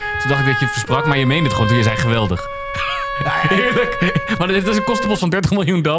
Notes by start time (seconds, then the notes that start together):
0.00 G#4
0.88 A#4
1.15 C5
2.35 C#5
4.62 C5